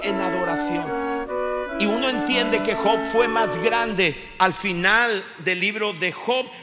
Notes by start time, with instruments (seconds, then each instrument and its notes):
0.00 bassoon C#4, clarinet E4, oboe A4, flute E5
0.42 clarinet D4, bassoon D4, flute F#5
0.65 oboe B4
0.83 bassoon A#3, clarinet C#4, oboe C#5
1.24 bassoon B3, clarinet F#4, oboe B4, flute D5
1.65 bassoon C#4, clarinet E4, flute E5
1.88 oboe A4
2.10 bassoon D4, clarinet D4, flute F#5
2.30 bassoon G3, oboe B4, flute E5
2.70 bassoon A3, clarinet C#4, oboe A4
3.12 bassoon D3, clarinet F#4, flute D5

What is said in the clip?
en adoración. Y uno entiende que Job fue más grande al final del libro de Job